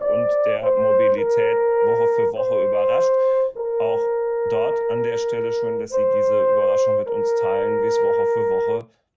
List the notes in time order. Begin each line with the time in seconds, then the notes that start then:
0.00 D5
0.62 C5
1.17 A#4
2.36 C5
3.56 A#4
5.90 C5
7.06 A#4